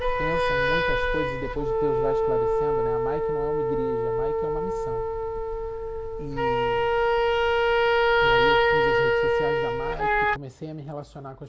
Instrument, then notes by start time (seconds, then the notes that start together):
oboe
0.00 B4
1.56 A4
6.36 A#4
9.98 G#4